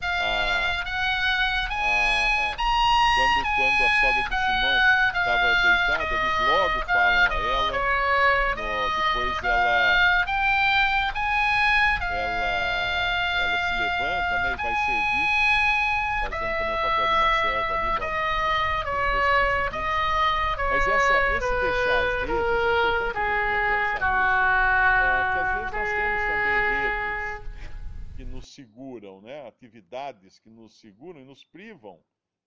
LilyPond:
\new Staff \with { instrumentName = "oboe" } { \time 4/4 \tempo 4 = 70 f''4 fis''4 gis''4 ais''4 | gis''4 fis''4 f''4 dis''4 | f''8 dis''8 cis''4 dis''4 f''4 | g''4 gis''4 f''2~ |
f''4 gis''2 e''4~ | e''4 dis''4 cis''4 dis''4 | cis''4 b'4 ais'4 gis'4 | fis'2 gis'2 | }